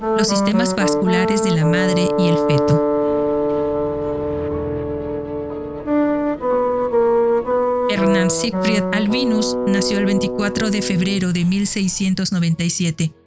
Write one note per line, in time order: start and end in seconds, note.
0.00 0.27 A3
0.27 0.51 G3
0.51 0.78 F#3
0.78 1.04 D3
1.04 1.57 A3
1.59 5.84 D3
5.84 6.37 D4
6.40 6.90 B3
6.90 7.43 A#3
7.44 7.94 B3
7.94 8.47 E3
8.51 9.04 F#3
9.06 11.18 B2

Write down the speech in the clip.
Los sistemas vasculares de la madre y el feto. Ernst Siegfried Albinus nació el 24 de febrero de 1697,